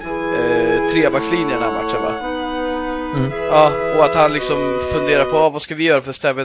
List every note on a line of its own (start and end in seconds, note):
0.00 1.10 E3
0.00 2.19 E4
0.00 1.11 G#4
0.00 1.09 G#5
1.11 2.19 A3
1.11 2.20 C#5
1.11 3.29 F#5
2.19 3.28 B3
2.19 3.28 D#4
2.19 5.43 B4
3.28 4.37 E3
3.28 4.36 G#4
3.28 4.37 E5
4.36 5.43 B3
4.36 5.43 F#4
4.36 5.43 D#5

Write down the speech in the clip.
eh, trebackslinje den här matchen va? Mm. Ja, och att han liksom funderar på ah, vad ska vi göra för att stävja